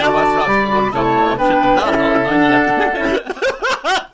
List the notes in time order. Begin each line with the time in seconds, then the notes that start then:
0.00 D3 F#4 D5 A5
0.44 G3 G4 B5
0.68 F#4
0.92 A3 E4 C#5 A5
1.36 B3 D4 B4 G5
1.82 C#4 E4 A4 E5
2.27 D4 F#5
2.95 C#4 E4 E5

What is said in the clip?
обосрался, вот говно. Вообще-то да, но, но нет.